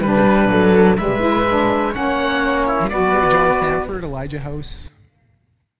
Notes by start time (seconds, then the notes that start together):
0.00 G3 D4 B4
0.48 F#3 A4
0.97 G3 G#3 B4 E5
1.20 E4
1.47 D4
1.91 A#3 C#4 C#5 F#5
2.66 E4
2.89 B3 F#4 B4 D5